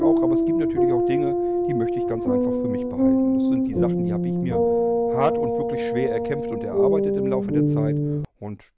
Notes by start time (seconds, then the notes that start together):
0.00 E4
0.76 F4
2.25 B3
2.97 C4
3.75 F3
4.50 A#3
6.72 G3
7.48 D3